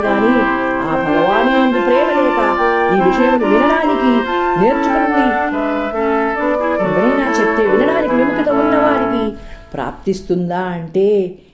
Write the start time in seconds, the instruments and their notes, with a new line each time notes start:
0.00 bassoon C3, clarinet E4, oboe G4, flute C5
0.86 bassoon C4, oboe C5, flute G5
1.05 bassoon D4, clarinet F4
1.29 bassoon E4, clarinet G4
1.48 bassoon C4, clarinet E4
1.70 bassoon F4, clarinet F4, flute A5
1.92 bassoon E4
2.13 bassoon D4, oboe D5
2.36 bassoon C4
2.57 bassoon A#3, flute G5
2.96 bassoon C4, clarinet E4, oboe C5
3.17 flute A5
3.38 bassoon D4, clarinet F4, oboe D5, flute A#5
3.81 bassoon E4, clarinet G4, oboe C5
4.23 bassoon F4, clarinet F4, flute A5
4.67 bassoon C#4, clarinet E4, oboe A4
4.88 flute G5
5.08 clarinet D4, bassoon D4, flute F#5
5.51 bassoon G#3, oboe B4, flute E5
5.91 bassoon A3, clarinet C#4, oboe A4
6.35 bassoon B3, clarinet D4, flute D5
6.58 clarinet E4, oboe G#4
6.77 bassoon F#3, clarinet F#4, oboe A4
7.00 bassoon G#3
7.21 bassoon A3, clarinet E4, flute C#5
7.61 bassoon D3, clarinet F#4, flute B4
8.05 bassoon E3, clarinet E4, oboe G#4
8.27 clarinet D4
8.46 bassoon A2, clarinet C#4, oboe E4, flute A4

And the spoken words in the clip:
గాని ఆ భగవాని ఎందు ప్రేమ లేక ఈ విషయములు వినడానికి నేర్చుకున్నది. ఎవరైనా చెప్తే వినడానికి విముఖత ఉన్నవారికి ప్రాప్తిస్తుందా అంటే